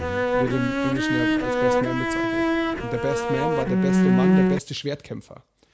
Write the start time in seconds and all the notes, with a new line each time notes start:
0.00 B3
0.50 C#4
0.95 D#4
1.40 B3
1.84 E4
2.79 A#3
3.65 F#3